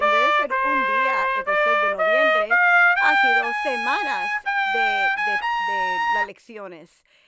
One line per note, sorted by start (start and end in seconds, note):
0.00 0.49 D5
0.50 1.46 C5
1.46 1.95 D5
1.97 2.47 D#5
2.49 2.96 F5
2.96 3.42 G5
3.42 4.41 G#5
4.45 5.16 G5
5.16 5.41 G#5
5.41 6.27 A#5